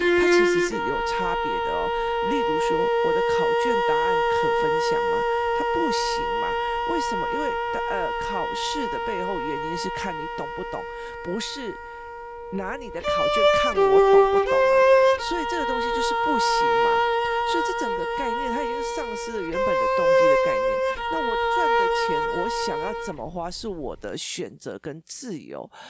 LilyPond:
\new Staff \with { instrumentName = "violin" } { \time 4/4 \tempo 4 = 83 f'4 ais'2.~ | ais'1~ | ais'1~ | ais'1~ |
ais'2 d''4 g'4 | c''4 ais'2.~ | ais'2. c''4~ | c''4 ais'2. | }